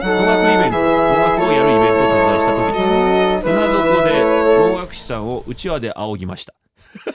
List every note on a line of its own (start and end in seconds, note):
0.00 0.69 F#3
0.00 0.71 D#4
0.00 0.70 A4
0.00 0.68 F#5
0.70 1.38 E3
0.70 2.73 E4
0.70 1.37 G#4
0.70 1.38 E5
1.37 2.07 A3
1.37 3.41 A4
1.37 2.73 C#5
2.07 2.75 G#3
2.73 3.43 F#3
2.73 3.41 F#4
2.73 3.41 D#5
3.41 3.76 G#3
3.41 4.81 E4
3.41 4.44 B4
3.41 4.12 E5
3.76 4.08 E3
4.08 4.76 A3
4.08 4.81 C#5
4.44 4.78 A4